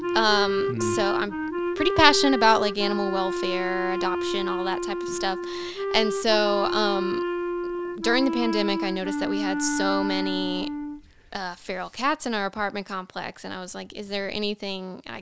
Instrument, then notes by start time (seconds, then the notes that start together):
clarinet
0.00 F4
0.25 G4
0.75 F4
1.27 D#4
1.50 F4
1.75 G4
2.77 F4
5.74 G4
6.27 F4
7.98 E4
9.00 D4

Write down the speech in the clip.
Oh. Um, so I'm pretty passionate about like animal welfare, adoption, all that type of stuff. And so um, during the pandemic, I noticed that we had so many uh, feral cats in our apartment complex, and I was like, "Is there anything I